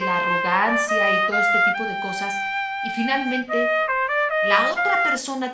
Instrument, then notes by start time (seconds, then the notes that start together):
trumpet
0.00 C5
0.66 D5
0.88 D#5
1.31 F5
1.74 G5
3.47 D#5
3.88 C5
4.08 D5
4.30 D#5
4.76 F5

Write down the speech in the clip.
la arrogancia y todo este tipo de cosas. Y finalmente la otra persona